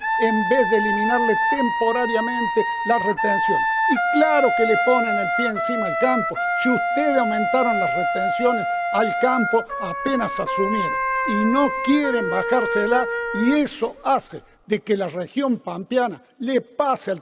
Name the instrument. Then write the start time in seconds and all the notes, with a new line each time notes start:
trumpet
0.00 A5
1.56 A#5
3.16 A5
3.95 F5
5.54 E5
6.34 F5
9.68 C#5
10.45 C5
12.02 A#4